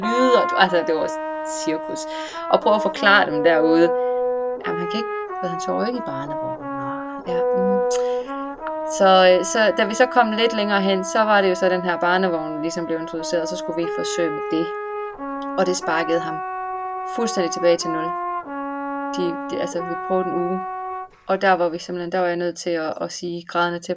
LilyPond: \new Staff \with { instrumentName = "trombone" } { \time 4/4 \tempo 4 = 91 f'4 dis'2~ dis'8 e'8 | dis'8 cis'8 b2 gis'4 | fis'4 e'8 dis'8 cis'4 b4~ | b8 cis'8 dis'4 e'2~ |
e'1 | dis'4 gis'2 cis'4 | fis'2. f'4 | cis'2 fis'2 | }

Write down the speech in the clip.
lyde, og altså det var cirkus. Og prøve at forklare dem derude, jamen han kan ikke, han sover ikke i barnevogn, og ja, mm. Så, øh, så da vi så kom lidt længere hen, så var det jo så den her barnevogn ligesom blev introduceret, og så skulle vi forsøge med det. Og det sparkede ham fuldstændig tilbage til nul. De, de, altså vi prøvede en uge, og der var vi simpelthen, der var jeg nødt til at, at sige grædende til